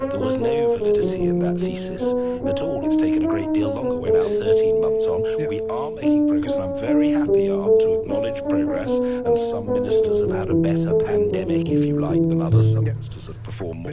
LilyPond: \new Staff \with { instrumentName = "tuba" } { \time 4/4 \tempo 4 = 149 cis'8 c'8 ais4 gis8 fis8 f4 | fis4 b4 cis'4 dis'4 | e'8 dis'8 cis'8 b8 a8 gis8 a4~ | a2. d'4 |
cis'4 d'4 g4 a4 | cis'4 d'8 cis'8 b4 ais4 | b8 a8 gis8 fis8 e4 a8 gis8 | fis8 e8 d4 e4 a,4 | }